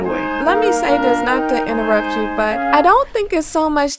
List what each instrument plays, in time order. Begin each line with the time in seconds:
0.00 bassoon G#3, clarinet D#4, oboe C5, flute G#5
0.44 bassoon A#3, oboe A#4, flute F5
0.85 bassoon A#2, clarinet D4
1.26 bassoon D#3, clarinet D#4, flute G5
1.67 bassoon G#3, oboe C5, flute G#5
2.47 bassoon C#3, clarinet C#4, oboe G#4, flute F5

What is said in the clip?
of way. Let me say this, not to interrupt you, but I don't think it's so much